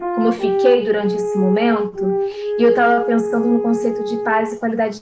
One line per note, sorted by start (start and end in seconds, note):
0.00 0.37 F4
0.38 0.76 G4
0.76 1.92 G#4
1.94 2.30 G4
2.30 4.61 G#4